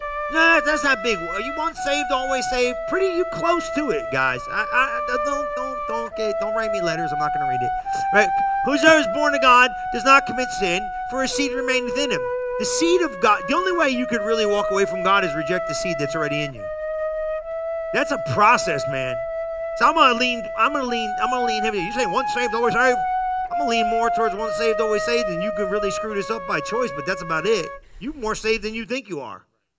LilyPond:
\new Staff \with { instrumentName = "flute" } { \time 4/4 \tempo 4 = 69 d''4 e''4 fis''4 e''4~ | e''4 d''2 e''4 | fis''4 g''4 e''4 fis''4~ | fis''4 b'2 cis''4 |
dis''4 e''2 dis''4 | e''1 | fis''4 gis''4 fis''4 f''4 | dis''2 cis''2 | }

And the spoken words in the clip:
No, that's not big. You once saved, always saved? Pretty, you close to it, guys. I, I don't, don't, don't get, don't write me letters. I'm not going to read it. Right? Whosoever is born of God does not commit sin, for his seed remaineth in him. The seed of God. The only way you could really walk away from God is reject the seed that's already in you. That's a process, man. So I'm gonna lean. I'm gonna lean. I'm gonna lean heavy. You say once saved, always saved. I'm gonna lean more towards once saved, always saved, and you can really screw this up by choice. But that's about it. You more saved than you think you are.